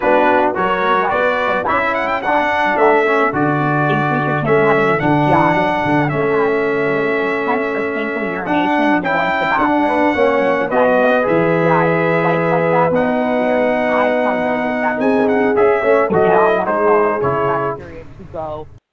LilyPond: <<
  \new Staff \with { instrumentName = "trumpet" } { \time 4/4 \tempo 4 = 108 b'4 cis''4 d''4 e''8 fis''16 g''16 | fis''4 e''4 d''2 | e''4 fis''2 e''4~ | e''2.~ e''16 fis''8.~ |
fis''16 g''4 fis''2 dis''8.~ | dis''16 e''2. fis''8.~ | fis''2. gis''8 fis''8 | e''4 dis''4 c''4 cis''4 | }
  \new Staff \with { instrumentName = "horn" } { \time 4/4 fis'4 ais'4 b'4 a'4~ | a'1~ | a'1~ | a'1~ |
a'4.~ a'16 b'8 cis''4 b'8.~ | b'1~ | b'2. gis'4~ | gis'8 cis''8 a'4 gis'2 | }
  \new Staff \with { instrumentName = "trombone" } { \time 4/4 d'4 fis'2 e'4 | d'4. cis'8 fis'2 | cis'4 d'2 cis'4~ | cis'2.~ cis'16 d'8.~ |
d'16 e'4 d'4 cis'4 fis'8.~ | fis'16 gis'2. dis'8.~ | dis'1 | gis'8 cis'8 fis'8 e'8 dis'4 e'4 | }
  \new Staff \with { instrumentName = "tuba" } { \time 4/4 b4 fis4 b4 cis'4 | d'4 a4 d2 | a4 d8 e8 fis8 d8 a4~ | a2.~ a16 d'8.~ |
d'16 cis'4 d'4 ais4 b8.~ | b16 e2. b8.~ | b2. c'4 | cis'8 a8 fis4 gis4 cis4 | }
>>